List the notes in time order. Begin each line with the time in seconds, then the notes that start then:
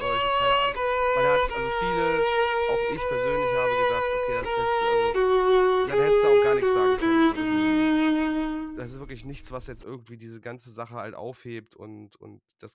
0.00 C#5
0.75 B4
1.49 A#4
2.96 B4
4.44 A#4
5.14 F#4
5.90 G#4
6.62 F#4
7.01 E4
7.34 D#4